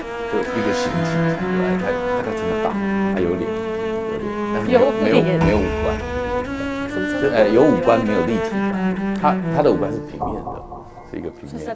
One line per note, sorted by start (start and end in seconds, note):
0.00 0.45 A#3
0.45 0.90 B3
0.92 1.38 E3
1.38 1.80 F#3
1.80 2.25 B3
2.25 2.70 A3
2.71 3.17 G3
3.18 4.20 A3
4.20 4.65 G#3
4.66 5.11 A3
5.11 5.55 E3
5.55 6.00 A3
6.00 6.45 B3
6.45 6.89 C#4
6.89 7.35 D4
7.40 7.83 B3
7.83 8.06 C4
8.06 8.28 B3
8.28 8.51 A3
8.51 8.73 G3
8.73 8.96 F#3
8.97 9.19 G3
9.20 9.43 F#3
9.43 9.64 E3
9.64 10.09 D3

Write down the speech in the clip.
就一个形体冲过来，它大概这么大，它有脸，有脸，但是没有有没有没有五官，没有五官，什么叫就呃有五官没有立体的啊，它它的五官是平面的，是一个平面是面的。